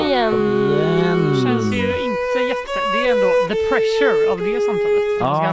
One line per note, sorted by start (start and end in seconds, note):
0.00 1.74 F#4
1.77 2.64 B4
2.66 3.05 C#5
3.05 3.48 B4
3.51 4.38 A4
4.38 5.25 G#4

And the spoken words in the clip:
igen. Kom igen. Känns ju inte jätte... Det är ändå the pressure av det samtalet. Man Ja.